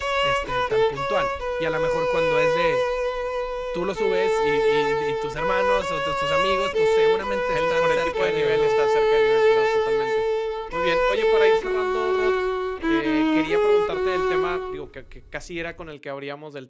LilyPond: \new Staff \with { instrumentName = "violin" } { \time 4/4 \tempo 4 = 129 cis''4 b'8 a'8 cis''4 b'4~ | b'1~ | b'8 a'2. b'8~ | b'8 cis''2 a'4 b'8~ |
b'4. a'2~ a'8~ | a'2. b'4 | a'4 fis'2~ fis'8 e'8 | dis'4 gis'4 fis'2 | }